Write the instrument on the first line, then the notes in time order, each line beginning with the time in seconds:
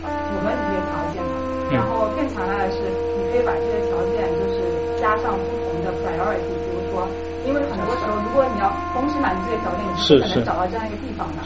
trombone
0.04 D4
1.15 C4
2.32 A#3
7.77 F4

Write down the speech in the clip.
符合你这些条件的。嗯然后更强大的是，你可以把这些条件就是 加上不同的 priority，比如说，因为很多时候如果你要同时满足这些条件，你是不可能找到这样一个地方的。